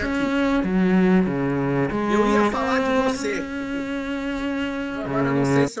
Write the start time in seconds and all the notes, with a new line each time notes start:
0.01 C#4
0.63 F#3
1.26 C#3
1.90 G#3
2.52 C4
3.15 C#4
5.05 C#3